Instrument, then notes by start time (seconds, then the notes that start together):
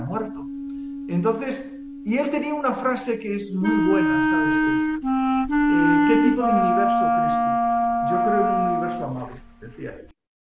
clarinet
0.00 C#4
3.61 D#4
5.02 C4
5.48 D4
6.38 A#3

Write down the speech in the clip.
muerto. Entonces, y él tenía una frase que es muy buena, ¿sabes qué es? Eh, ¿Qué tipo de universo crees tú? Yo creo en un universo amable, decía él.